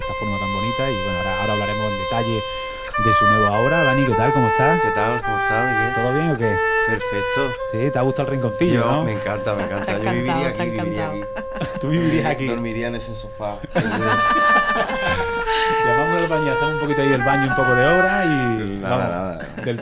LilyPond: \new Staff \with { instrumentName = "oboe" } { \time 4/4 \tempo 4 = 103 c''1~ | c''4 d''4 c''4 a'4~ | a'4 g'2 a'4 | b'4 c''2.~ |
c''1~ | c''1 | d''4. c''8 ais'8 a'4. | ais'4 a'8 g'8 fis'2 | }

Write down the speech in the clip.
esta forma tan bonita. Y bueno, ahora, ahora hablaremos en detalle de su nueva obra. Dani, ¿qué tal? ¿Cómo estás? ¿Qué tal? ¿Cómo estás, Miguel? ¿Todo bien o qué? Perfecto. Sí, ¿te ha gustado el rinconcillo, Yo, no? me encanta, me encanta. Yo viviría aquí, viviría aquí. Tú vivirías aquí. Dormiría en ese sofá, seguro. Llamamos al baño, hacemos un poquito ahí el baño, un poco de obra y Nada, vamos, nada. del